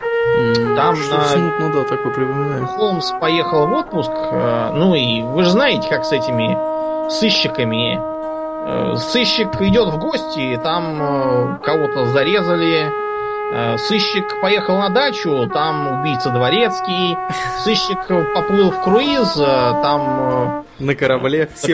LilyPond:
\new Staff \with { instrumentName = "trombone" } { \time 4/4 \tempo 4 = 93 ais'4 gis'16 a'16 gis'2~ gis'8 | fis'4 f'4 dis'2~ | dis'1~ | dis'1~ |
dis'4 cis'4 gis'2~ | gis'1 | fis'1 | gis'4 fis'8 e'8 d'2 | }